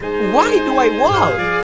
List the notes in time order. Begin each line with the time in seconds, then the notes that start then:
0.00 G#3 D#4 C5 G#5
1.08 G#2 G#4 F5
1.25 G3
1.36 F3 D5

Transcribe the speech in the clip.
why do I walk?